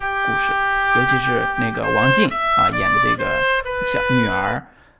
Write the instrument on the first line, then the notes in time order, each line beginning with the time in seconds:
oboe
0.00 G4
1.82 C5
2.30 E5
2.71 D5
3.17 C5
3.64 B4